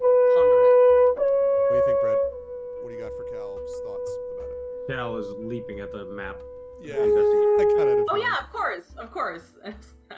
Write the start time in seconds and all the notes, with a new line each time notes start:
0.00 B4
1.16 C#5
2.32 B4
6.93 G#4